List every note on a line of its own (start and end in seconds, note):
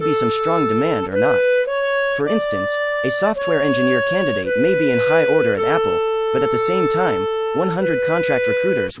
0.00 1.11 A4
1.11 1.66 B4
1.66 2.22 C#5
2.25 3.35 D5
3.35 4.45 C#5
4.45 5.56 B4
5.56 7.78 A4
7.79 8.90 B4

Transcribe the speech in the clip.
be some strong demand or not. For instance, a software engineer candidate may be in high order at Apple, but at the same time, 100 contract recruiters